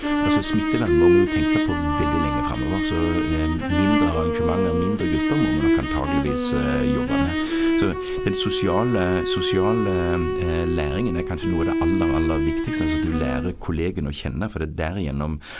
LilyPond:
\new Staff \with { instrumentName = "viola" } { \time 4/4 \tempo 4 = 142 d'4 dis'4 f'4 dis'4 | d'2 dis'2~ | dis'8 c'16 d'4 ais2 dis'16~ | dis'4~ dis'16 e'8 dis'8 cis'8 b4~ b16~ |
b8. cis'8 dis'8 e'4 fis'4~ fis'16~ | fis'1~ | fis'2. e'4~ | e'2 dis'4 b4 | }